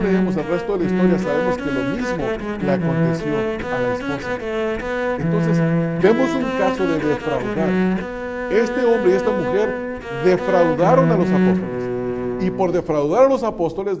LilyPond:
\new Staff \with { instrumentName = "cello" } { \time 4/4 \tempo 4 = 150 fis4 ais4 fis4 b4 | cis'4 b8 a8 gis8 fis8 e4 | a4 b4 cis'8 b8 a4 | b4 e2 e'4 |
c'4 cis'8 b8 ais8 gis8 fis4 | b1~ | b4 ais4 b4 e4 | fis4 b,2. | }